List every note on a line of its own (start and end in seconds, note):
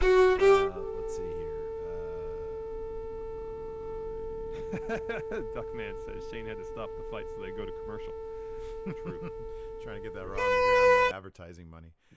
0.01 0.38 F#4
0.39 0.75 G4
0.75 10.37 A4
10.37 11.11 B4